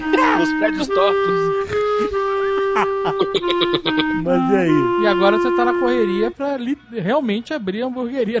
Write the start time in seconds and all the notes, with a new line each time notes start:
0.00 D#4
0.87 G4
1.68 G#4
2.10 G4
3.39 F4
3.82 D#4
4.23 C4
4.64 F4